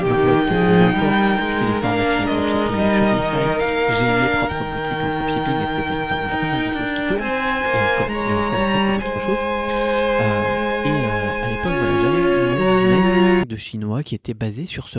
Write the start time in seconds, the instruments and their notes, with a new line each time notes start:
0.00 cello D#3, violin G4 G5
0.07 viola D#4
0.49 cello F3, violin G#4
0.93 cello G3, violin A#4
1.39 cello G#3
1.82 cello A#3, viola D4, violin F5
2.26 cello G#3, violin D#5
2.69 cello G3, viola D#4
3.16 cello D#3
3.59 cello A#3, violin F5
4.07 viola D4
4.48 cello D#3, viola D#4, violin G5
6.29 cello D#4
6.73 cello D4
7.18 cello C4, violin C5 G#5
7.65 cello A#3
8.07 cello G#3, violin C#5 A#5
8.55 cello G3
8.98 cello G#3, violin C5 G#5
11.66 cello C#4, viola F4, violin C#5
12.56 cello F#3, viola F#4, violin A#5
13.02 viola F4